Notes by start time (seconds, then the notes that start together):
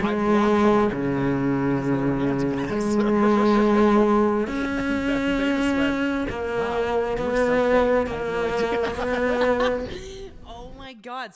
0.00 G#3
0.91 C#3
2.68 G#3
4.47 C#4
6.29 A#3
7.17 B3
8.06 A#3
8.95 B3